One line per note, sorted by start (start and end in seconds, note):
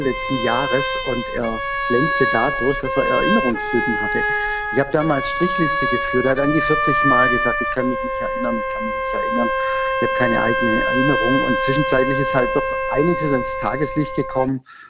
0.00 1.40 C5
1.42 2.83 C#5
2.83 3.53 C5
3.53 4.94 G#4
4.99 6.35 C#5
6.35 7.76 D5
7.77 14.48 C5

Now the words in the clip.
letzten Jahres und er glänzte dadurch, dass er Erinnerungslücken hatte. Ich habe damals Strichliste geführt, er hat an die 40 Mal gesagt, ich kann mich nicht erinnern, ich kann mich nicht erinnern, ich habe keine eigene Erinnerung. Und zwischenzeitlich ist halt doch einiges ans Tageslicht gekommen